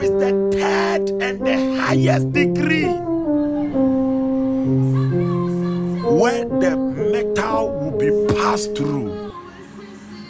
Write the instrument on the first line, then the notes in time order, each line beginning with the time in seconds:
tuba
0.00 G3
1.40 C4
1.86 C3
2.34 F3
2.82 F4
3.04 E4
3.24 D4
3.72 C4
4.64 C3
5.10 F3
6.03 A#3
6.49 C4
6.97 G#3
7.49 C#4
7.90 G#3